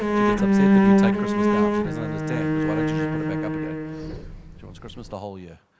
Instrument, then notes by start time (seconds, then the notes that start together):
cello
0.00 G#3
0.38 G3
1.13 G#3
1.84 D#3